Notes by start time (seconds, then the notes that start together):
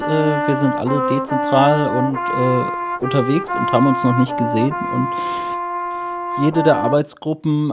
0.00 D4
0.87 C4
1.27 D4
2.14 F4
3.03 G4
3.47 F4
4.27 D4
4.70 F4
6.54 D4